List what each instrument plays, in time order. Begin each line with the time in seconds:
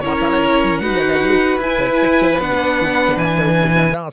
0.00 cello C#4, viola E4, violin A#4 C#5
0.78 cello D#4, viola F#4, violin B4 F#5
1.57 cello E4, viola E4, violin G#5
2.37 cello B3, viola D4, violin F#5
3.16 cello E3, violin G#5